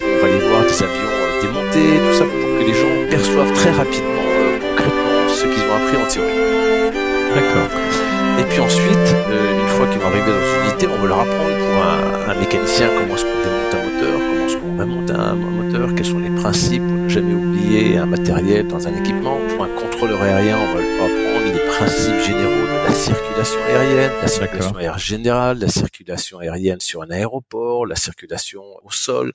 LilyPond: <<
  \new Staff \with { instrumentName = "violin" } { \time 4/4 \tempo 4 = 78 c''8 d''8 e''4 d''4 c''4 | b'4 c''4 d''4 e''4 | f''4 g''8 f''8 e''4 d''4~ | d''4 e''4 d''2 |
f''4 g''2 a''4~ | a''1~ | a''2 g''4 a''8 g''8 | f''2 e''2 | }
  \new Staff \with { instrumentName = "violin" } { \time 4/4 g'4 c''4 b'4 g'4~ | g'4. fis'8 g'2 | a'4 g'4 c''2 | b'4 c''4 b'2 |
c''4 d''4 c''2~ | c''1~ | c''2~ c''8. ais'16 a'4~ | a'4 d''4 cis''2 | }
  \new Staff \with { instrumentName = "viola" } { \time 4/4 e'8 f'8 g'4. f'8 e'4 | d'4 c'4 d'4 c'4~ | c'4 d'4 c'4 a'4 | g'1 |
f'2 e'4 f'4~ | f'1~ | f'2~ f'8 e'4. | d'8 e'8 f'8 g'8 a'2 | }
  \new Staff \with { instrumentName = "cello" } { \time 4/4 c'2 g4 c4 | g4 a4 b4 c'4 | a4 b4 a8 g8 f4 | g4 c4 g2 |
a4 ais4 c'4 f4~ | f1~ | f8 g8 a8 ais8 c'4 cis'4 | d'4 d4 a2 | }
>>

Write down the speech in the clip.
On va aller voir des avions euh, démontés, tout ça pour que les gens perçoivent très rapidement, concrètement, ce qu'ils ont appris en théorie. D'accord. Et puis ensuite, euh, une fois qu'ils vont arriver dans une unité, on va leur apprendre pour un, un mécanicien comment est-ce qu'on démonte un moteur, comment est-ce qu'on remonte un moteur, quels sont les principes pour ne jamais oublier un matériel dans un équipement. Pour un contrôleur aérien, on va lui apprendre les principes généraux de la circulation aérienne, la circulation aérienne générale, la circulation aérienne sur un aéroport, la circulation au sol.